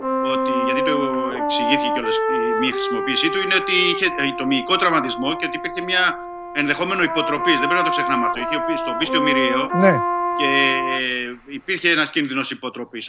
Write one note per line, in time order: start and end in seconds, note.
0.00 1.33 C4
1.37 2.02 D4
2.02 2.69 A4
2.71 4.03 G4
4.03 7.02 F4
7.02 7.36 E4
7.36 8.36 F4
8.38 9.04 E4
9.05 9.69 C4
9.69 11.02 F4